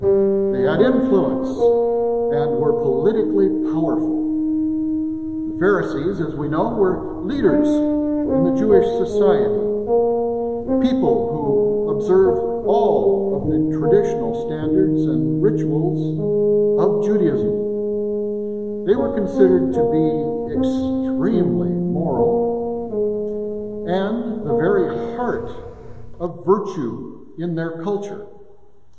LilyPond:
\new Staff \with { instrumentName = "tuba" } { \time 4/4 \tempo 4 = 76 g4 c'4 ais2 | dis'1~ | dis'4. d'4 c'8 ais8 gis8~ | gis8 ais4 c'8 ais8 gis4 ais8 |
gis8 g8 dis8 ais4 dis4.~ | dis8 gis2.~ gis8 | cis'8 c'8 ais4 c'4 f4 | ais4 gis2 ais4 | }